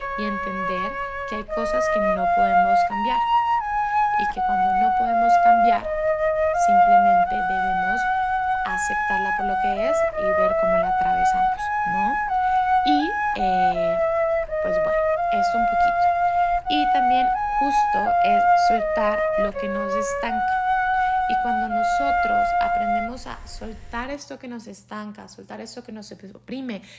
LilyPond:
\new Staff \with { instrumentName = "flute" } { \time 4/4 \tempo 4 = 83 cis''2 dis''4 f''4 | ais''4 gis''4 fis''4 f''4 | dis''4 f''4 fis''2 | gis''4 fis''8 e''8 dis''8 e''8 fis''4 |
gis''4 fis''4 gis''8 fis''8 e''4 | dis''4 f''2 fis''4 | gis''4 f''4 dis''4 cis''4 | fis''2 f''2 | }